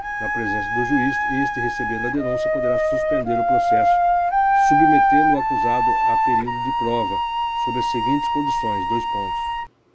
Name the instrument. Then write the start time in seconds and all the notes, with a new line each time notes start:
flute
0.00 G#5
2.16 D#5
3.24 F5
4.30 G5
5.35 A5
6.45 A#5